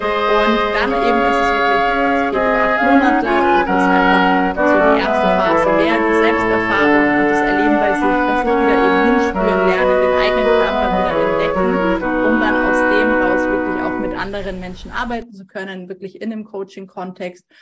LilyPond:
<<
  \new Staff \with { instrumentName = "flute" } { \time 4/4 \tempo 4 = 135 dis''2 f''2~ | f''4~ f''16 dis''4 f''8 fis''8 gis''8.~ | gis''16 fis''2 d''4 e''8.~ | e''8. d''8 cis''2 fis''8.~ |
fis''1~ | fis''4 e''4 dis''2 | e''8 dis''8 cis''2 b'4~ | b'1 | }
  \new Staff \with { instrumentName = "oboe" } { \time 4/4 c''2 cis''2~ | cis''4~ cis''16 gis'2 cis''8 b'16~ | b'16 ais'2 fis'4 b'8.~ | b'16 a'8 gis'8 a'2~ a'8.~ |
a'2 b'4 cis''4~ | cis''4 ais'4 b'2~ | b'2 ais'4 fis'4~ | fis'1 | }
  \new Staff \with { instrumentName = "clarinet" } { \time 4/4 gis'1~ | gis'2~ gis'16 cis'8 dis'8 f'8.~ | f'16 cis'2 d'8 cis'8 b8.~ | b16 e'2. d'8.~ |
d'2. cis'4~ | cis'4 fis'2. | b4 gis'4 fis'8 e'8 dis'4~ | dis'1 | }
  \new Staff \with { instrumentName = "bassoon" } { \time 4/4 gis2 cis2~ | cis16 cis'4 c'4 cis'4 cis8.~ | cis16 fis2 b8 a8 gis8 fis16~ | fis16 e4 a4 a,4 d8.~ |
d4~ d16 d'8. b4 ais4~ | ais4 fis4 b4. ais8 | gis8 fis8 e4 fis4 b,4~ | b,1 | }
>>